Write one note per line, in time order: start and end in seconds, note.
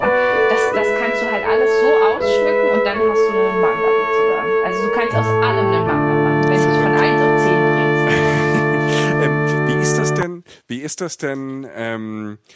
0.00 0.34 B3
0.00 0.75 F#4
0.00 1.48 B4
0.00 0.73 D5
0.34 0.70 A3
0.72 1.43 G#3
0.72 5.08 E4
0.72 1.45 E5
1.43 2.17 A3
1.43 2.18 C#5
1.50 2.16 A4
2.16 2.93 G#3
2.16 2.90 B4
2.16 2.93 E5
2.91 5.11 A3
2.91 4.74 A4
2.91 5.85 C#5
4.76 5.12 A#4
5.08 5.84 A2
5.08 10.21 A3
5.08 5.48 A4
5.48 5.84 G4
5.85 10.23 D3
5.85 9.50 F4
5.85 10.23 D5
9.50 10.23 F#4